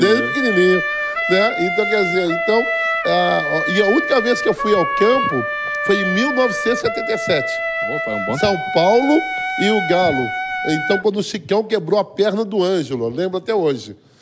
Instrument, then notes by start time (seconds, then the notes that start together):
trumpet
0.02 D5
1.15 E5
1.50 F5
2.29 E5
3.03 D5
4.57 C#5
5.30 D5
6.85 E5
8.36 F#5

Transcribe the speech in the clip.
Desde né? pequenininho. Né? Então, quer dizer, então, ah, e a única vez que eu fui ao campo foi em 1977. Opa, é um bom São Paulo e o Galo. Então, quando o Chicão quebrou a perna do Ângelo, lembro até hoje.